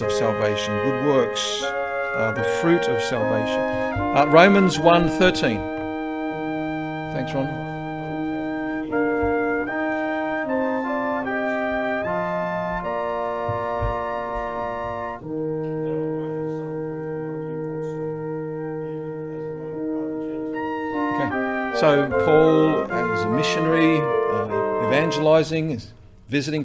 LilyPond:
<<
  \new Staff \with { instrumentName = "trumpet" } { \time 4/4 \tempo 4 = 76 dis''2 f''4 g''4 | gis''4 f''4 g''2~ | g''2.~ g''16 f''8.~ | f''16 g''4 a''4 g''4 a''8.~ |
a''16 ais''2. g''8.~ | g''1~ | g''2 ais''4 g''4 | f''8 dis''8 f''8 dis''8 d''4 c''4 | }
  \new Staff \with { instrumentName = "horn" } { \time 4/4 c''2 cis''2 | c''4 ais'2.~ | ais'1~ | ais'4~ ais'16 c''8 d''8 dis''4.~ dis''16~ |
dis''16 d''2. ais'8.~ | ais'1~ | ais'2. dis''8 d''8 | c''8 ais'8 a'4 ais'4 a'4 | }
  \new Staff \with { instrumentName = "trombone" } { \time 4/4 gis'2. ais'4 | dis'4 f'4 dis'2~ | dis'2.~ dis'16 ais8.~ | ais16 dis'4. f'8 g'4 f'8.~ |
f'2.~ f'16 dis'8.~ | dis'1~ | dis'2~ dis'8 f'8 g'4 | c'4 f'2 dis'4 | }
  \new Staff \with { instrumentName = "tuba" } { \time 4/4 gis2 cis'4 ais4 | c'4 d'4 dis'2 | dis2~ dis16 dis'4 d'8.~ | d'16 dis'4 c'2 f8.~ |
f16 ais2. dis8.~ | dis1~ | dis4 dis'4. d'8 c'8 ais8 | a8 g8 f4 ais8 a8 g8 fis8 | }
>>